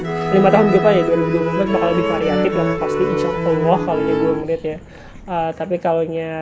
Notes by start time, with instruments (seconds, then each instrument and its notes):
0.00 cello E3, clarinet B3 G#4, violin E5
1.10 clarinet E4, violin B4
1.66 cello A3, clarinet A4, violin C#5
1.97 cello G#3
2.21 cello F#3, clarinet D4, violin D5
2.51 cello E3, clarinet E4, violin C#5
2.77 cello D3, clarinet F#4, violin B4
3.35 cello E3, clarinet E4
3.60 clarinet G#4
3.73 clarinet D4
3.85 cello A2, clarinet C#4 E4, violin A4